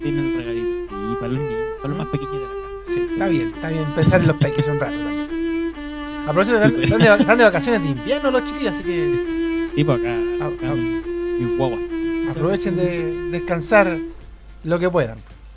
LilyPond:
\new Staff \with { instrumentName = "viola" } { \time 4/4 \tempo 4 = 136 e'4 f'4 g'4 a'4 | g'2~ g'8 f'8 e'4 | d'2 a'4 d'4 | e'4 d'2 e'4 |
d'4 cis'4 d'2 | f'4 e'4 f'2 | e'4 f'2 e'4 | f'2. e'4 | }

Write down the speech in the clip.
tienen el regalito, sí, para los Sí. niños, para los ¿Mm? más pequeños de la casa. Sí, está bien, está bien pensar en los peques un rato también. Aprovecho, están, están de vacaciones de invierno los chiquillos, así que Sí, pues acá, Ah, acá ah. mi, mi guagua. aprovechen de descansar lo que puedan.